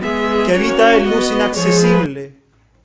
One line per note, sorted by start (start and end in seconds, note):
0.00 0.54 G#3
0.00 0.52 B3
0.00 0.54 G#4
0.00 0.51 E5
0.51 1.05 A#3
0.51 1.04 C#4
0.51 1.55 F#4
0.51 1.03 C#5
1.04 1.52 B3
1.04 1.56 B3
1.04 1.54 D#5
1.52 2.06 F3
1.52 2.04 G#3
1.52 2.06 G#4
1.52 1.80 C#5
1.82 2.06 B4